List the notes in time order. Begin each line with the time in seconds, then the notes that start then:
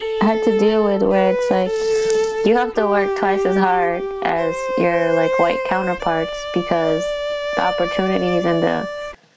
0.00 A4
1.11 B4
1.65 A4
2.73 G4
4.37 C5
6.00 D5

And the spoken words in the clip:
had to deal with where it's like you have to work twice as hard as your like white counterparts because the opportunities and the